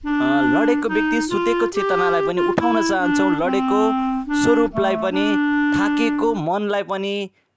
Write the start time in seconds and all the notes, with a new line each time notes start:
0.03 D4
0.86 D#4
1.28 F4
1.73 G4
2.34 F4
2.57 E4
2.98 D4
3.42 C4
4.25 D4
4.71 A3
5.10 D4